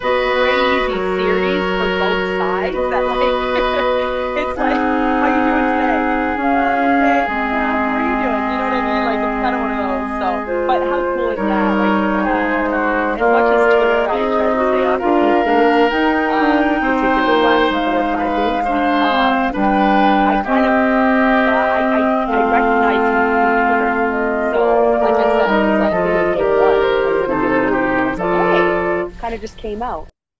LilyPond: <<
  \new Staff \with { instrumentName = "flute" } { \time 4/4 \tempo 4 = 66 dis''4 cis''2 dis''4~ | dis''4 fis''2 f''4 | dis''2.~ dis''8 c''8~ | c''8 cis''4 c''4 d''4 dis''8~ |
dis''8 f''4 g''2 f''8~ | f''4. g''4 dis''4.~ | dis''8 f''2 dis''8 d''4 | dis''4 d''8 c''4. d''4 | }
  \new Staff \with { instrumentName = "oboe" } { \time 4/4 b'4 ais'2 b'4~ | b'4 gis'2.~ | gis'1~ | gis'8 ais'4 gis'8 fis'8 f'4 dis'8~ |
dis'8 ais'2 c''4. | b'8 c''4 b'4 g'4.~ | g'8 f'2. ais'8~ | ais'8 a'8 ais'4 a'8 g'8 a'4 | }
  \new Staff \with { instrumentName = "clarinet" } { \time 4/4 fis'1~ | fis'4 dis'2 cis'4 | c'2.~ c'8 f'8~ | f'8 dis'2 ais8 ais'8 gis'8 |
fis'8 f'8 d'8 dis'2~ dis'8~ | dis'8 d'8 c'8 d'4 c'4.~ | c'2. ais4 | dis'8 f'8 g'4 dis'4 f'4 | }
  \new Staff \with { instrumentName = "bassoon" } { \time 4/4 b4 fis2 b4~ | b4 c'2 cis'4 | gis1~ | gis8 g4 gis4 ais4 c'8~ |
c'8 d'8 ais8 dis'8 d'8 c'8 ais8 gis8~ | gis4. g4 c'4.~ | c'8 a2~ a8 ais8 a8 | g8 f8 dis4 c4 f4 | }
>>